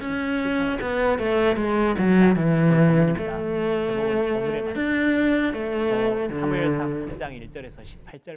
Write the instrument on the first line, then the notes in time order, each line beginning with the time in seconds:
cello
0.00 C#4
0.81 B3
1.18 A3
1.56 G#3
1.98 F#3
2.35 E3
3.18 A3
4.75 D4
5.53 A3
6.29 D3